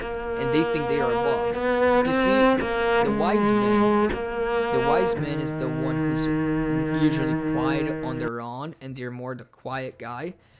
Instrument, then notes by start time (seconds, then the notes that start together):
cello
0.00 A#3
1.54 B3
2.05 C4
2.61 A#3
3.06 G#3
4.12 A#3
5.18 D#3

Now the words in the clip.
and they think they are above. You see the wise man the wise man is the one who's usually quiet on their own and they're more the quiet guy